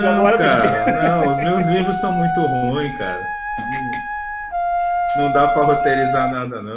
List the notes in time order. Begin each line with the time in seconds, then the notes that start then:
0.00 F5
1.79 F#5
2.73 G#5
4.51 F5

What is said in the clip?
Não, cara, não, os meus livros são muito ruins, cara. Não dá para roteirizar nada, não.